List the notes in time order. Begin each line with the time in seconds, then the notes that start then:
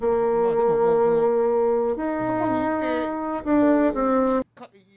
0.00 A#3
1.96 D#4
3.44 D4
3.93 C4